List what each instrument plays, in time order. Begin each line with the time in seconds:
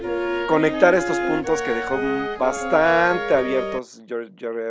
0.00 tuba A#3, viola F4, oboe A#4, clarinet C#5
0.48 tuba C4, viola D#4, clarinet D#5
0.72 oboe G#4
0.95 tuba C#4, viola F4, clarinet F5
1.21 tuba C4
1.42 tuba A#3, viola A#4, oboe C#5, clarinet F#5
1.90 tuba G#3, viola G#4, oboe D#5
2.38 tuba C#4, oboe C#5, clarinet F5
2.59 tuba C4
2.86 tuba A#3, viola A#4
3.09 tuba G#3
3.33 tuba G3, clarinet D#5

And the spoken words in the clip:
conectar estos puntos que dejó bastante abiertos George R.